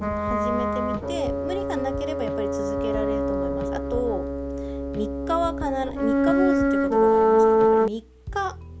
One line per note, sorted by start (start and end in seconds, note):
0.00 0.98 G#3
1.01 5.93 C#3
5.94 6.89 C#4
6.89 7.88 A3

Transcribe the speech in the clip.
始めてみて無理がなければやっぱり続けられると思います。あと 3日は必 ず3日坊主っていう言葉がありますけどやっぱり3日